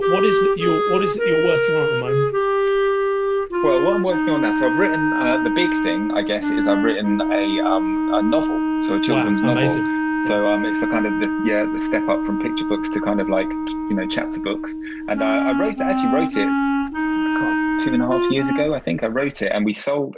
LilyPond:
\new Staff \with { instrumentName = "clarinet" } { \time 4/4 \tempo 4 = 103 g'4 gis'4 ais'4. gis'8 | g'2 f'4 dis'4~ | dis'2. d'4 | dis'1~ |
dis'1~ | dis'1~ | dis'2 cis'4 c'4 | cis'4 dis'2 f'8 cis'8 | }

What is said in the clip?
What is that you're what is it you're working on at the moment? Well, what I'm working on now, so I've written uh, the big thing, I guess, is I've written a um, a novel, so a children's wow, novel. So um, it's a kind of the yeah the step up from picture books to kind of like you know chapter books. And I, wrote I wrote actually wrote it, God, two and a half years ago I think I wrote it, and we sold.